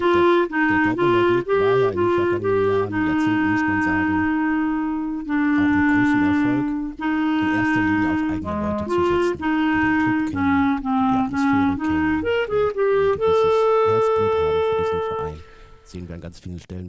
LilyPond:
\new Staff \with { instrumentName = "clarinet" } { \time 4/4 \tempo 4 = 125 f'4 dis'4 f'4 g'4 | f'4 g'4 dis'2~ | dis'2. d'4~ | d'2~ d'8 dis'4.~ |
dis'4. gis4 f'4 dis'8~ | dis'4. cis'4 c'4 cis'8~ | cis'8 dis'4 ais'8 gis'8 g'4 a'8~ | a'1 | }